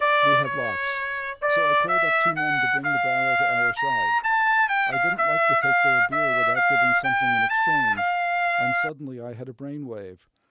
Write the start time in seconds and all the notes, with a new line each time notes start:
0.00 D5
0.44 C#5
1.41 D5
1.87 E5
2.35 F#5
2.83 F5
3.76 A#5
4.23 A5
4.69 G5
4.92 F5
5.17 E5
5.62 F5
6.11 E5
6.55 F5
7.03 G5
7.49 A5
7.97 F5